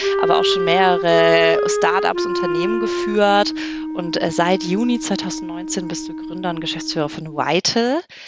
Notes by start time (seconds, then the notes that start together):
0.00 G4
1.06 G#4
2.12 F4
3.19 D#4